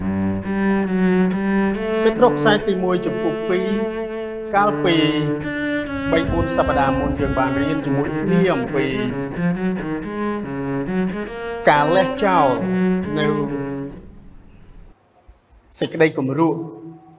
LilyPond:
\new Staff \with { instrumentName = "cello" } { \time 4/4 \tempo 4 = 138 g,4 g4 fis4 g4 | a4 d4 a2~ | a2~ a8 d4.~ | d8 d'4 cis'4 c'4.~ |
c'8 cis'4. cis8 dis8 f8 ais8 | dis8 gis8 cis8 f8 fis8 dis8 gis4 | cis4 fis8 gis8 ais4 c'4 | cis'4 fis4 gis4 cis4 | }